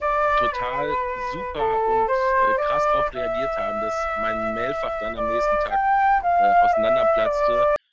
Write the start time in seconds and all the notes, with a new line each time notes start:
0.00 D5
0.52 B4
1.57 A4
2.08 C5
2.57 D5
3.14 E5
5.16 D5
5.70 G5
6.22 F5
6.72 E5
7.24 D5